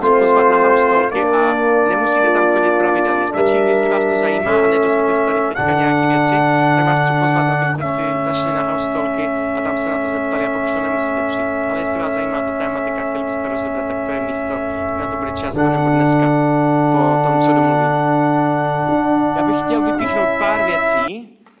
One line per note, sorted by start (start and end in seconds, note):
0.00 1.10 A3
0.00 1.11 C4
0.00 1.11 F4
0.00 1.10 C5
1.10 3.33 A#3
1.10 2.21 A#3
1.10 4.44 D4
1.10 3.33 D5
2.21 3.32 F4
3.33 4.45 G3
3.33 4.45 A#4
3.33 5.54 E5
4.44 5.56 A3
4.44 5.55 C#4
4.44 21.08 A4
5.54 7.77 D3
5.54 7.77 D4
5.54 7.76 F#5
7.77 15.53 A3
7.77 15.54 C#4
7.77 15.56 E5
15.53 18.86 D3
15.53 19.99 D4
15.53 19.98 F#5
18.88 20.00 D4
19.98 21.08 C#4
19.98 21.08 E4
19.98 21.08 E5